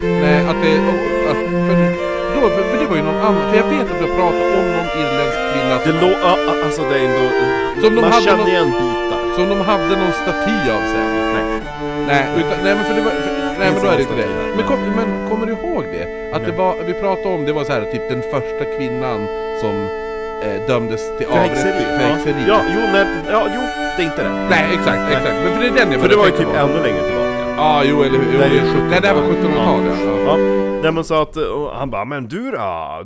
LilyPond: <<
  \new Staff \with { instrumentName = "violin" } { \time 4/4 \tempo 4 = 62 c''2 d''4 dis''4 | f''2. g''4 | a''2 g''2 | fis''2. e''4~ |
e''1~ | e''2 fis''4 g''4 | fis''4 e''2 d''4~ | d''4 g'4 a'4 b'4 | }
  \new Staff \with { instrumentName = "violin" } { \time 4/4 a'8 ais'8 c''2 ais'4 | c''4 d''8 dis''8 d''4 c''8 ais'8 | a'4 d''2 cis''4 | a'2 b'2 |
a'1~ | a'1~ | a'4 b'4 a'8 g'8 fis'4~ | fis'4 e'4 d'2 | }
  \new Staff \with { instrumentName = "viola" } { \time 4/4 f'2. g'4 | f'4 ais'4. a'8 g'4 | f'2 e'8 d'8 e'4 | d'1 |
cis'1~ | cis'2 d'4 e'4 | d'2 cis'4 a4 | b2 a4 g4 | }
  \new Staff \with { instrumentName = "cello" } { \time 4/4 f8 g8 a8 f8 ais8 a8 g4 | a4 ais8 c'8 d'4 e'4 | f'4 ais2 a4 | d4 d'8 cis'8 b8 a8 g4 |
a1~ | a2 d'4 cis'4 | d'4 g4 a4 d4 | b,4 e4 fis4 g4 | }
>>